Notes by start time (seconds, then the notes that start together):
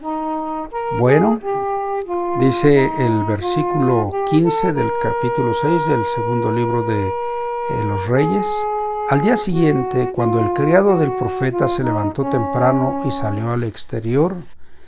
0.00 D#4
0.71 A#4
1.03 G#4
1.40 G4
2.03 F4
2.71 D#4
3.38 F4
4.07 G4
4.42 A4
4.73 A#4
8.11 G#4
9.49 F#4
10.12 F4
10.82 F#4
11.49 F4
11.79 D#4
12.17 C#4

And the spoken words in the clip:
Bueno, dice el versículo 15 del capítulo 6 del segundo libro de eh, los Reyes, al día siguiente, cuando el criado del profeta se levantó temprano y salió al exterior,